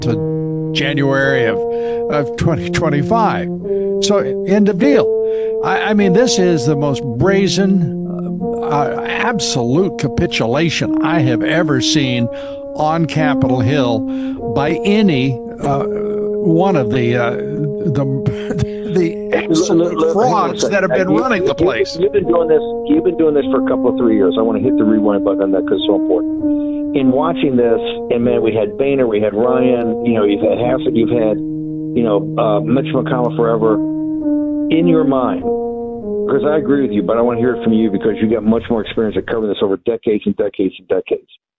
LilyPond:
\new Staff \with { instrumentName = "tuba" } { \time 4/4 \tempo 4 = 50 dis4 ais4 f4 g4 | a4 ais4 f4 ais4~ | ais4 dis'4 cis'4 c'4 | ais4 gis2.~ |
gis4. cis'4 ais4 c'8~ | c'8 d'4 dis'8 d'8 c'8 ais8 gis8~ | gis8 ais4 dis2~ dis8 | dis'8 d'8 c'8 ais8 gis4 ais4 | }